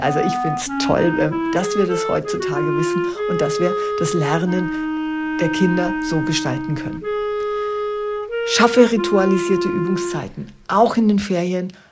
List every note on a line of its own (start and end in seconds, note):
0.00 0.64 B3
0.65 0.94 C#4
0.94 1.26 D#4
1.28 1.59 E4
1.59 1.87 G#4
1.87 2.19 A4
2.23 2.38 G#4
2.38 2.53 F#4
2.53 3.14 F4
3.14 4.42 G#4
4.44 6.99 D#4
7.01 8.28 G#4
8.28 8.92 A#4
8.95 10.22 F4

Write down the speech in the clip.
Also ich finde es toll, ähm, dass wir das heutzutage wissen und dass wir das Lernen der Kinder so gestalten können. Schaffe ritualisierte Übungszeiten, auch in den Ferien